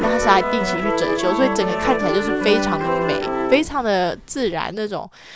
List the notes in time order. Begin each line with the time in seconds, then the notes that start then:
0.00 B3 F#4 B4 D5
0.19 A3
0.38 G#3 B3 E5
0.58 F#3
0.79 E3 E4 A4
1.00 G#4 D5
1.17 A3 A4 C#5
1.39 G3
1.59 F#3 A3 D5
1.80 E3
1.99 D3 D4 G4
2.22 F#4
2.39 G3 G4 B4
2.79 E3 C4 C5
3.02 D4
3.21 C3 E4 A4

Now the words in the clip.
但它是还定期去整修，所以整个看起来就是非常的美，非常的自然那种。